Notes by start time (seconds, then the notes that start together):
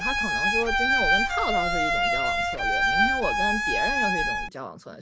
0.00 G#5
0.66 G5
1.29 F5
2.58 G5
3.21 G#5